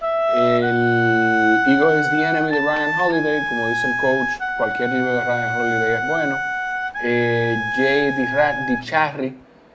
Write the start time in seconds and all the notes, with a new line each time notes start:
0.00 E5
0.61 F#5
2.49 A5
3.11 G#5
4.39 F#5
6.92 G#5